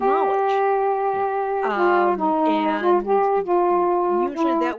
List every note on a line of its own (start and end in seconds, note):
0.00 1.72 G4
1.73 2.16 F4
2.16 2.80 D#4
2.80 3.01 F4
3.03 3.43 G4
3.43 4.29 F4
4.32 4.73 E4